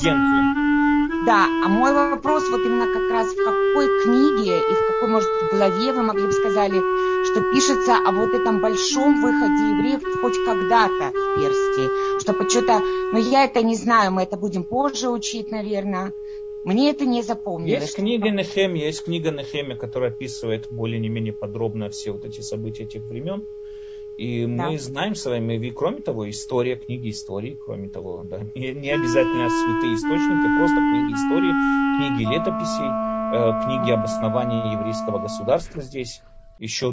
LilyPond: \new Staff \with { instrumentName = "clarinet" } { \time 4/4 \tempo 4 = 54 cis'8 d'8 e'4 fis'4 g'4 | a'4. g'8 fis'2 | d'4 fis'4 g'4 fis'4 | gis'1~ |
gis'1~ | gis'1~ | gis'2 e'4 d'4 | cis'4 a2. | }